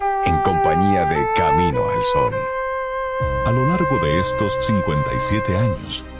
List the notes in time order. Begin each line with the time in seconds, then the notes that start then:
0.00 G4
1.13 A4
1.72 B4
2.31 C5